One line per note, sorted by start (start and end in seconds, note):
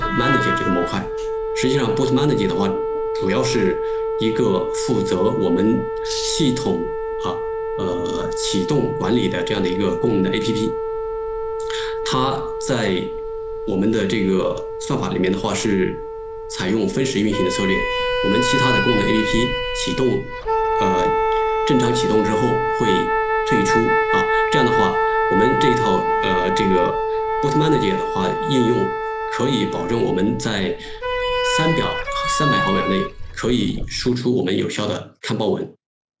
0.00 1.00 E4
1.00 17.29 A4
17.31 20.42 B4
20.45 31.01 A4
31.01 32.04 B4
32.05 33.08 C#5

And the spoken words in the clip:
Manager 这个模块。实际上，Boot Manager 的话，主要是一个负责我们系统啊。呃，启动管理的这样的一个功能的 APP，它在我们的这个算法里面的话是采用分时运行的策略。我们其他的功能 APP 启动，呃，正常启动之后会退出啊。这样的话，我们这一套呃这个 Boot Manager 的话应用可以保证我们在 三秒三百毫秒内可以输出我们有效的看报文。